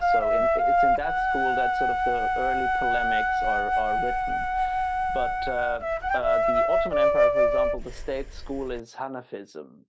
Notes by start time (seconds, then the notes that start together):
0.00 F5
0.20 E5
0.58 F5
1.00 F#5
5.80 E5
6.01 F#5
6.09 G5
6.21 E5
6.90 D5